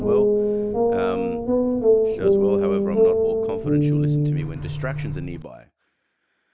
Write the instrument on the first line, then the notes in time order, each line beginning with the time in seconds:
tuba
0.00 G#3
0.73 A#3
1.46 B3
1.81 A3
2.21 G3
2.93 A3
3.64 D3